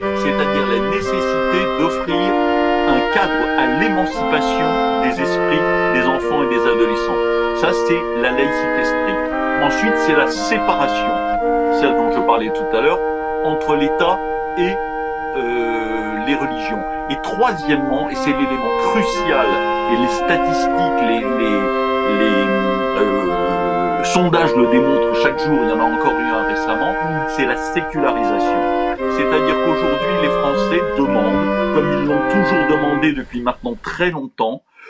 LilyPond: <<
  \new Staff \with { instrumentName = "flute" } { \time 4/4 \tempo 4 = 58 d''4 dis''4 f''4 g''4 | f''4 dis''4 d''2 | dis''2 f''2 | g''1~ |
g''2~ g''8 gis''4 f''8~ | f''8 e''2 f''4 d''8~ | d''8 g''2~ g''8 f''4 | dis''4 d''8 c''8 d''4 c''4 | }
  \new Staff \with { instrumentName = "oboe" } { \time 4/4 b'4 c''4 ais'2 | c''4 a'4 ais'2 | gis'4 g'4 c''4 ais'4~ | ais'1~ |
ais'4. c''2~ c''8 | ais'8 c''2. ais'8~ | ais'2.~ ais'8 b'8 | c''2 b'4 g'4 | }
  \new Staff \with { instrumentName = "clarinet" } { \time 4/4 g'2 f'4 dis'4 | c'4 f'2. | dis'2. d'4 | dis'1~ |
dis'2~ dis'8 f'4.~ | f'8 g'2 a'4 f'8~ | f'8 dis'2~ dis'8 f'4 | g'4 gis'4 d'8 f'8 dis'4 | }
  \new Staff \with { instrumentName = "bassoon" } { \time 4/4 g4 c'4 d'4 dis'4 | a4 f4 ais2 | b4 c'8 ais8 gis4 ais4 | dis2. dis'4~ |
dis'4 d'8 c'8 ais8 gis4 cis'8~ | cis'8 c'2 f4 ais8~ | ais8 dis4 dis'4. d'4 | c'4 f8 g16 gis16 g4 c4 | }
>>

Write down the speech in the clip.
C'est-à-dire la nécessité d'offrir un cadre à l'émancipation des esprits des enfants et des adolescents. Ça, c'est la laïcité stricte. Ensuite, c'est la séparation, celle dont je parlais tout à l'heure, entre l'État et euh, les religions. Et troisièmement, et c'est l'élément crucial, et les statistiques, les, les, les euh, sondages le démontrent chaque jour, il y en a encore eu un récemment, Mm. c'est la sécularisation. C'est-à-dire qu'aujourd'hui, les Français demandent, comme ils l'ont toujours demandé depuis maintenant très longtemps,